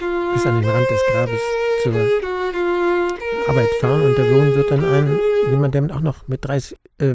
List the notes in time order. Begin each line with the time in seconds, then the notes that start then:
0.00 F4
0.63 C5
1.26 A#4
1.93 G#4
2.22 F#4
2.53 F4
3.20 A#4
3.81 G#4
4.79 G4
5.06 G#4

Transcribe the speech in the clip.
bis an den Rand des Grabes zur Arbeit fahren und der Sohn wird dann ein, jemand, der auch noch mit 30, äh,